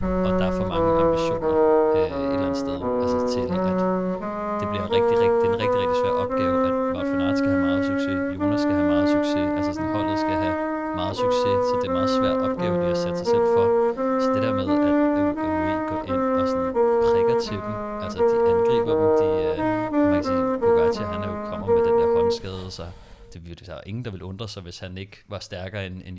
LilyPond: \new Staff \with { instrumentName = "bassoon" } { \time 4/4 \tempo 4 = 86 fis4 e4 dis4 cis4 | b,4 fis4 gis4 ais4 | b4 c'4 cis'2 | d'2 dis'2 |
b4 c'4 f4 ais4 | c'4 d'4 dis'4 c'4 | ais4 gis4 ais4 dis4 | dis'8 d'8 c'8 ais8 gis4 ais4 | }